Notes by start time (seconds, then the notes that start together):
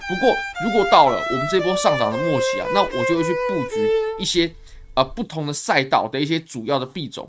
0.00 G5
0.55 F5
1.06 E5
1.58 D5
2.11 C5
2.63 B4
2.91 C5
3.16 B4
3.71 A4